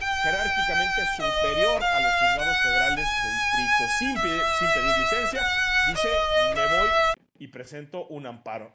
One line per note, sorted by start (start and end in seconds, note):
0.00 1.19 G5
1.19 1.78 D#5
1.80 2.38 F5
2.38 2.96 F#5
2.96 4.15 G#5
4.15 5.34 E5
5.34 5.94 F#5
5.94 6.54 D#5
6.55 7.14 E5